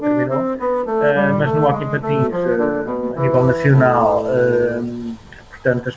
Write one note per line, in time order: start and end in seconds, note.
0.00 0.29 D4
0.29 0.57 C4
0.59 0.85 B3
0.85 1.14 A3
1.15 1.43 G3
1.43 1.71 A3
1.71 1.99 G#3
2.01 2.30 A3
2.31 2.57 F3
2.57 2.84 D3
2.84 3.13 B2
3.15 3.70 E3
3.70 4.84 A2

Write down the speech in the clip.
terminou, uh, mas no hockey patins, uh, a nível nacional, uh, portanto as